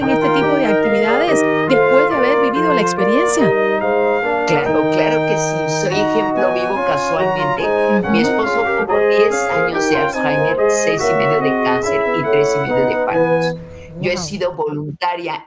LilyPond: <<
  \new Staff \with { instrumentName = "trumpet" } { \time 4/4 \tempo 4 = 142 g''2 f''4 dis''4 | f''4 d''4 c''4 d''4 | dis''4 f''2 g''4~ | g''2 ais''4 gis''4~ |
gis''4 ais''4 gis''4 fis''4 | f''4 dis''4 f''4 g''4 | gis''4 dis''4 e''4 dis''4 | e''4 fis''2 gis''4 | }
  \new Staff \with { instrumentName = "horn" } { \time 4/4 ais'4. dis''4 d''8 ais'4 | c''4 ais'4 a'4 ais'4~ | ais'4 c''4 ais'2~ | ais'2 dis''2 |
cis''2 c''4 ais'4 | gis'8 ais'8 c''4 cis''8 c''8 ais'4 | c''2 cis''4 gis'4~ | gis'4 cis''4 b'2 | }
  \new Staff \with { instrumentName = "trombone" } { \time 4/4 dis'8 f'8 g'8 ais'4 gis'8 g'4 | f'1 | dis'2 d'4 dis'4~ | dis'2 fis'2 |
f'4 fis'8 f'8 dis'4 cis'8 dis'8 | f'8 g'8 gis'2 g'8 f'8 | dis'4 gis'4 fis'2 | e'2 dis'4 b4 | }
  \new Staff \with { instrumentName = "tuba" } { \time 4/4 dis4 dis'4 ais4 dis4 | a4 ais4 f4 ais4 | g4 gis4 ais4 dis4~ | dis2 dis'4 b4 |
cis'4 fis4 gis4 ais8 c'8 | cis'4 gis4 cis'8 ais8 dis'8 cis'8 | c'8 ais8 gis4 ais4 c'4 | cis'8 b8 a4 b4 e4 | }
>>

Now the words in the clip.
en este tipo de actividades después de haber vivido la experiencia. Claro, claro que sí. Soy ejemplo vivo casualmente. Mi esposo tuvo 10 años de Alzheimer, 6 y medio de cáncer y 3 y medio de Parkinson. Yo he sido voluntaria